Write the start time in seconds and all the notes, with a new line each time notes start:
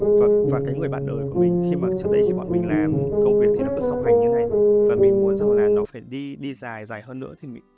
0.00 G#3
0.43 C#3
1.35 F3
1.80 F#3
2.03 G#3
2.25 F#3
2.49 F3
2.68 D#3
2.91 C#3
3.11 G#3
3.58 C#4
3.80 B3
4.04 A#3
4.50 G#3
4.96 G3
5.38 G#3